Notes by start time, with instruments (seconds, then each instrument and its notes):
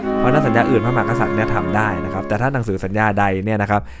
0.00 cello G#2, clarinet C4, violin F#4, flute D#5
0.43 violin F4, flute C#5
0.80 cello C#3, clarinet G#3